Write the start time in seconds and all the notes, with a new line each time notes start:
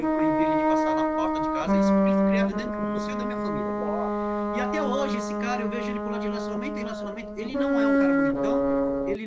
0.00 D#4
1.66 G3
2.49 G#3
7.52 C#4
8.33 C#3